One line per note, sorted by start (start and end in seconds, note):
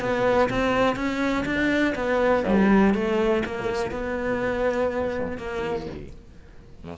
0.00 0.49 B3
0.49 0.96 C4
0.96 1.44 C#4
1.45 1.94 D4
1.95 2.43 B3
2.47 2.94 G3
2.94 3.43 A3
3.45 3.91 A#3
3.91 5.37 B3
5.37 5.86 A#3